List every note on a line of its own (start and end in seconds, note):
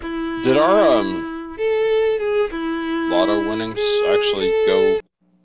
0.01 1.57 E4
1.57 2.19 A4
2.19 2.50 G#4
2.51 3.74 E4
3.74 4.37 G#4
4.39 5.00 A4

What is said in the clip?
Did our um lotto winnings actually go